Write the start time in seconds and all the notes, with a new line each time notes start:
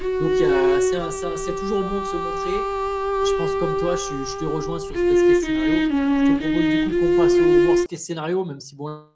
0.00 F#4
0.99 G4
4.94 F4
5.42 D#4
5.90 C#4
6.40 D#4
6.90 F4